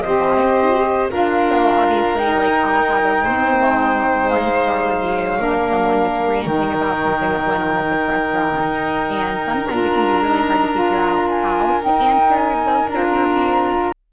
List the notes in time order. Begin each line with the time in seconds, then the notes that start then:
0.00 C4 G4 C5 D#5
1.09 D4 F4 A#4 F5
2.17 D#4 G5
3.24 C4 C5
4.29 G#3 F5
5.37 A#3 D4 A#4
6.44 D#3 D#4 G5
8.60 D#4
9.67 D4 F4 A#5
10.23 D#4
10.73 F4
11.28 G#5
11.82 D#4 G5
12.35 G#5
12.87 D4 F4 A#5